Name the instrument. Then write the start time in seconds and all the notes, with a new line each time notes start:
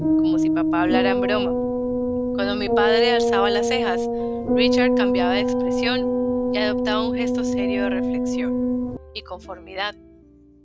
tuba
0.00 D#4
0.88 B3
2.66 A#3
4.47 B3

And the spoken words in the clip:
como si papá hablara en broma. Cuando mi padre alzaba las cejas, Richard cambiaba de expresión y adoptaba un gesto serio de reflexión y conformidad.